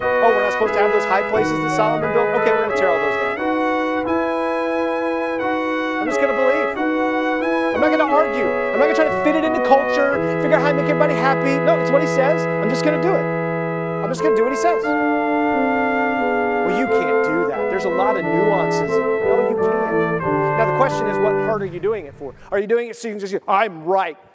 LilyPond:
<<
  \new Staff \with { instrumentName = "trumpet" } { \time 4/4 \tempo 4 = 89 dis''4 e''4 fis''4 b'4 | e''4 fis''4 gis''2 | fis''4 e''4 fis''4 gis''8 fis''8 | e''2 dis''4 e''4~ |
e''1~ | e''4 c''4 f''2~ | f''2 e''2~ | e''4 d''4 c''4 b'4 | }
  \new Staff \with { instrumentName = "horn" } { \time 4/4 b'2~ b'8 cis''16 dis''4~ dis''16 | cis''4 b'2.~ | b'4 cis''4 b'2 | cis''2 b'2~ |
b'1~ | b'4 a'2. | gis'4 a'4 b'4 a'8 gis'8 | a'2 g'8 fis'8 g'4 | }
  \new Staff \with { instrumentName = "trombone" } { \time 4/4 fis'4 gis'4 fis'4 gis'8 a'8 | gis'4 fis'4 e'2 | fis'4 gis'4 fis'4 e'8 fis'8 | gis'4 fis'2 gis'4~ |
gis'1~ | gis'4 e'4 d'2~ | d'4 c'4 b8 c'8 d'4 | c'8 b8 a4 d'2 | }
  \new Staff \with { instrumentName = "tuba" } { \time 4/4 b4 gis4 dis4 gis4 | cis'4 dis'4 e'2 | dis'4 cis'4 dis'4 e'8 dis'8 | cis'8 b8 a8 fis8 b4 e4~ |
e1~ | e4 a4 d'4 c'4 | b4 a4 gis4 e4 | a8 g8 fis8 e8 d4 g4 | }
>>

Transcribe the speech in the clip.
Oh, we're not supposed to have those high places that Solomon built? Okay, we're going to tear all those down. I'm just going to believe. I'm not going to argue. I'm not going to try to fit it into culture, figure out how to make everybody happy. No, it's what he says. I'm just going to do it. I'm just going to do what he says. Well, you can't do that. There's a lot of nuances, and no, you can. Now, the question is, what heart are you doing it for? Are you doing it so you can just, I'm right,